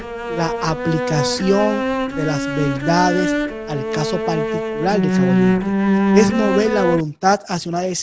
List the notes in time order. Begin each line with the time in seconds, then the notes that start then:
0.00 A#3
0.68 B3
1.40 C4
2.10 C#4
2.80 D4
3.49 A3
4.91 F#3
5.61 G3
6.31 C4
6.62 B3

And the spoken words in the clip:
la aplicación de las verdades al caso particular de cada oyente. Es mover la voluntad hacia una,